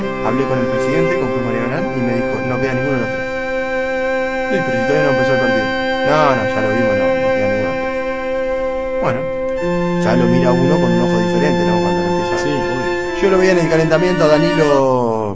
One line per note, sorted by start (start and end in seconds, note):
0.00 2.62 C3
0.00 9.57 E4
0.00 1.74 G4
0.00 1.74 C5
1.75 13.94 C5
1.75 9.56 G5
2.65 9.61 C4
9.56 12.19 F3
9.56 14.80 F4
9.56 13.90 A5
12.19 13.06 F4
13.06 13.93 E4
13.92 14.80 D4
13.92 14.80 D5
13.92 14.79 A#5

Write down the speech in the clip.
hablé con el presidente, con Cruz María Galán, y me dijo, no queda ninguno de los tres. Uy, pero si todavía no empezó el partido. No, no, ya lo vimos, no, no queda ninguno de los tres. Bueno, ya lo mira uno con un ojo diferente, ¿no? Cuando lo empieza a ver. Sí, obvio. Yo lo veía en el calentamiento a Danilo...